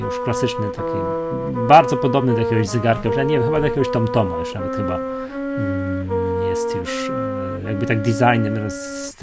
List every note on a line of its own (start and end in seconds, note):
0.00 0.73 B3
0.76 1.52 E3
1.52 2.26 B3
2.26 2.64 A#3
2.65 3.03 G#3
3.03 3.77 A#3
3.77 4.53 B3
4.57 5.29 C4
5.29 6.04 C#4
6.08 6.84 A#3
6.84 7.59 C4
7.62 9.11 C#4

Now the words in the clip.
już klasyczny, taki bardzo podobny do jakiegoś zegarka. Już, nie wiem, chyba do jakiegoś Tomtoma już nawet chyba jest już e, jakby tak designem z,